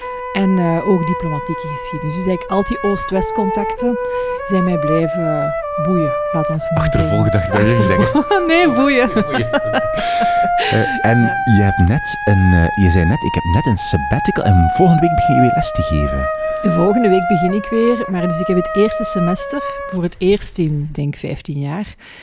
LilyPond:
\new Staff \with { instrumentName = "flute" } { \time 4/4 \tempo 4 = 96 b'1 | cis''4 a'4 b'4 cis''8 d''8 | e''4 d''4. e''4. | c''4 d''2 dis''4 |
f''4 g''2 gis''4~ | gis''4 ais''4 gis''4 fis''4 | f''4 dis''2 f''4 | cis''4 dis''2 cis''4 | }